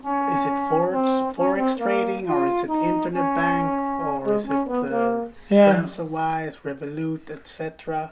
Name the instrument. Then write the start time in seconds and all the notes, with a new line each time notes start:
saxophone
0.00 C#4
0.89 C4
1.34 C#4
1.56 C4
1.76 A#3
2.23 F4
2.65 D#4
3.09 C#4
4.22 G#3
4.44 C#4
4.66 B3
4.87 A#3